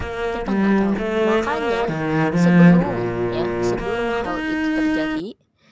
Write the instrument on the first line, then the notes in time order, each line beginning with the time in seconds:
cello
0.00 A#3
0.46 G3
0.98 A3
1.43 A#3
1.88 D#3
2.33 F3
2.83 A#2
3.79 A#3
4.24 D#4